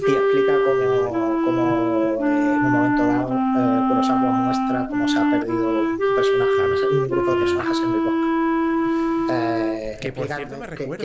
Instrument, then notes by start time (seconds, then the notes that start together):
clarinet
0.00 G4
1.10 E4
2.18 D4
3.25 C4
4.88 D4
5.45 E4
5.98 G4
7.08 F4
7.62 E4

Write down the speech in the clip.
Y explica cómo, eh, en un momento dado eh, Kurosawa muestra cómo se ha perdido un personaje, un grupo de personajes en el bosque. que por cierto me recuerda...